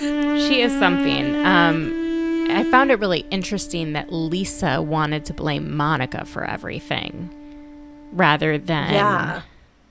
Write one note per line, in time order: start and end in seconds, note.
0.00 0.59 D4
0.60 1.19 C#4
1.19 1.78 D4
1.82 2.98 E4
2.98 8.92 D4